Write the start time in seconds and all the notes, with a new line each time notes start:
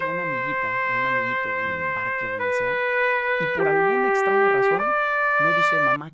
0.00 C5
2.39 B4
3.59 G4
4.78 D5